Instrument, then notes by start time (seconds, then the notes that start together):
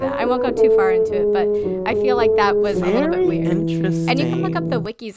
tuba
0.00 C#4
0.23 B3
0.56 A3
1.08 G#3
1.63 F#3
1.90 G#3
2.17 A3
2.42 G#3
2.73 F#3
3.22 E3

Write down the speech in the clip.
that i won't go too far into it but i feel like that was a little bit weird interesting. and you can look up the wikis